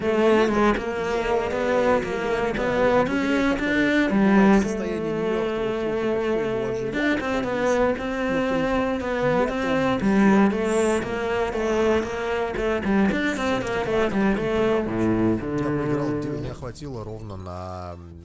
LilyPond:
\new Staff \with { instrumentName = "cello" } { \time 4/4 \tempo 4 = 117 a4 gis8 ais4. b4 | ais4 b4 cis'4 d'4 | g4 a2.~ | a4. d'8 c'8 b4 c'8~ |
c'4. b4 c'4 g8~ | g8 a4 ais4 a4 ais8~ | ais8 a8 g8 d'8 c'8 ais8 a8 g8 | a4 a,4 d2 | }